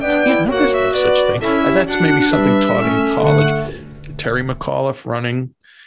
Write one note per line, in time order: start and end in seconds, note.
0.00 0.48 B3
0.00 0.24 D4
0.00 0.46 D5
0.00 0.46 G5
0.24 0.47 E4
0.46 0.92 A#3
0.46 1.39 F#4
0.46 0.91 C#5
0.52 0.73 F#5
0.73 0.93 E5
0.92 1.38 B3
0.92 1.39 B4
0.92 1.39 D5
1.39 1.86 C#4
1.39 1.85 E4
1.39 1.62 A4
1.39 1.86 E5
1.64 1.85 G4
1.85 2.76 D4
1.85 2.32 D4
1.85 2.31 F#4
1.85 2.31 F#5
2.31 2.78 G3
2.31 2.77 B4
2.31 3.23 E5
2.76 3.20 A3
2.76 3.22 C#4
2.76 3.69 A4
3.20 3.66 D3
3.20 3.69 A3
3.20 3.69 F#5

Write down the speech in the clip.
yeah, no, there's no such thing. Uh, that's maybe something taught in college. Terry McAuliffe running